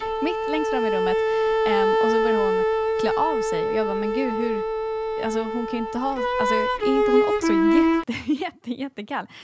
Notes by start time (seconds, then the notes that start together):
0.00 A4
6.16 B4
6.79 G#4
7.42 E4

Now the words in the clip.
mitt längst fram i rummet. Eh, och så börjar hon klä av sig. Och jag bara, men gud, hur... Alltså hon kan inte ha... Alltså är inte hon också jätte, jätte, jättekall?